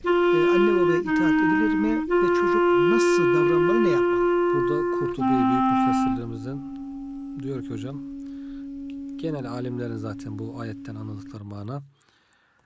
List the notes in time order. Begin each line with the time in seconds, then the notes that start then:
0.03 F4
1.03 D#4
2.07 F4
5.17 C4
6.20 C#4